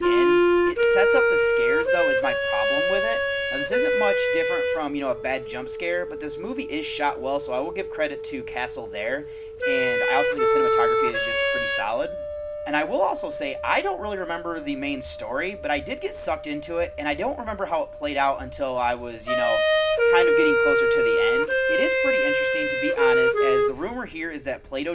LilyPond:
\new Staff \with { instrumentName = "clarinet" } { \time 4/4 \tempo 4 = 81 f'4 ais'4. c''8 cis''4~ | cis''4 b'4. a'4.~ | a'1~ | a'4 b'4 a'4 cis''4 |
d''1~ | d''1~ | d''2 dis''4 ais'4~ | ais'4 c''2 ais'8 gis'8 | }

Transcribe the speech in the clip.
in. It sets up the scares though is my problem with it. Now this isn't much different from, you know, a bad jump scare, but this movie is shot well, so I will give credit to Castle there. And I also think the cinematography is just pretty solid. And I will also say, I don't really remember the main story, but I did get sucked into it, and I don't remember how it played out until I was, you know, kind of getting closer to the end. It is pretty interesting, to be honest, as the rumor here is that Plato